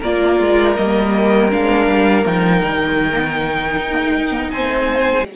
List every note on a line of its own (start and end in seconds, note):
0.00 0.39 A#3
0.00 0.77 F4
0.00 4.50 A#4
0.00 0.75 D5
0.39 0.77 G#3
0.75 1.51 G3
0.75 1.50 A#3
0.75 1.50 D#5
1.50 1.87 G#3
1.50 2.25 D4
1.50 2.25 F5
1.87 2.24 G3
2.25 2.63 F3
2.25 5.25 D#4
2.25 4.50 G5
2.63 3.76 D#3
3.77 4.52 D#4
4.50 5.25 C4
4.50 5.25 C5
4.50 5.25 G#5